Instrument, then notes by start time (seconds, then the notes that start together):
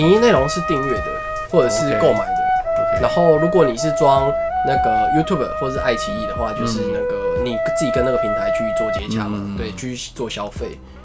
flute
0.00 D#5
1.50 E5
2.24 F#5
2.64 E5
2.98 D#5
3.75 E5
4.50 F#5
5.23 D#5
6.75 B4
7.50 E5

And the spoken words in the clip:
影音内容是订阅的，或者是购买的。OK。然后如果你是装那个 YouTube 或者是爱奇艺的话，就是那个你自己跟那个平台去做接洽嘛，嗯、对，去做消费。